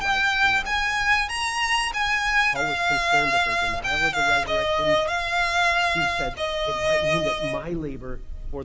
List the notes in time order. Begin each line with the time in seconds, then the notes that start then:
0.00 G5
0.65 G#5
1.28 A#5
1.93 G#5
2.55 F5
3.83 G5
4.13 F5
4.47 D#5
5.08 F5
6.36 D#5